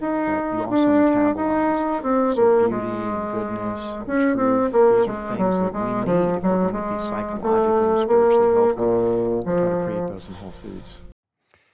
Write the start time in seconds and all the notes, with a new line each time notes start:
0.00 D#4
0.69 D4
1.35 D#4
2.02 C4
2.35 A#3
2.69 G#3
4.07 C#4
4.36 C4
4.72 A#3
5.06 G#3
5.37 F#3
5.73 G#3
6.05 F3
6.42 F#3
6.72 G#3
7.42 A3
8.07 A#3
8.75 A#2
9.45 F3